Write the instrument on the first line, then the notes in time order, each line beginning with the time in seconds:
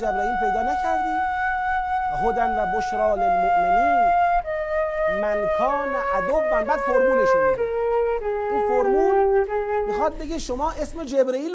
flute
0.00 F#5
3.16 F5
4.43 D#5
5.68 C#5
6.32 D#5
6.64 C#5
6.92 C5
7.56 A#4
8.20 G#4
8.82 G4
9.47 G#4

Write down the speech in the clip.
جبرئیل پیدا نکردی. و هدن و بشرا للمؤمنین. من کان عدو بعد فرمولشو میده. این فرمول می‌خواد بگه شما اسم جبرئیل